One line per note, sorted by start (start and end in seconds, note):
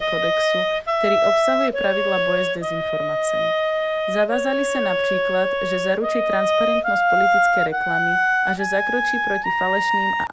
0.00 0.82 D#5
0.86 1.71 E5
1.73 2.58 C#5
2.60 4.28 D#5
4.28 5.99 C#5
6.01 6.83 D#5
6.83 7.69 F5
7.71 8.56 F#5
8.57 9.43 G#5
9.43 10.27 A#5